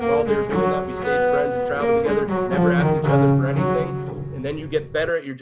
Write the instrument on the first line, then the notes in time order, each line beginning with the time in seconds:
double bass
0.00 A#3
0.26 G#3
0.53 F#3
1.02 B3
1.79 A#3
2.07 G#3
2.28 F#3
2.55 F3
2.81 D#3
3.07 C#3
3.57 F#3